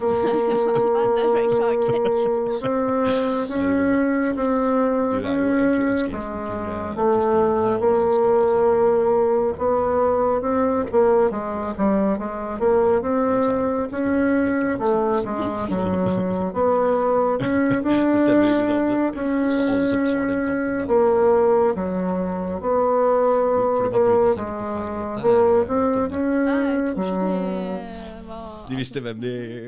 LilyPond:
\new Staff \with { instrumentName = "bassoon" } { \time 4/4 \tempo 4 = 69 ais2. c'4 | cis'4 c'4 cis'4 gis4 | a4 ais2 b4 | c'8 ais8 gis8 g8 gis8 ais8 c'4 |
cis'4 a8 gis8 fis4 b4 | cis'8 d'4. cis'2 | ais4 fis4 b4. ais8 | gis4 ais8 c'8 cis'4 fis4 | }